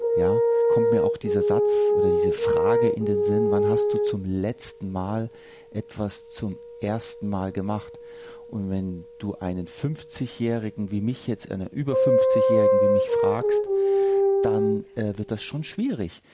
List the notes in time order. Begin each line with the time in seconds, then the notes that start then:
0.00 A#4
1.23 G#4
2.38 A#4
3.00 G#4
4.17 A#4
11.90 C5
13.08 A#4
13.40 G#4
13.65 G4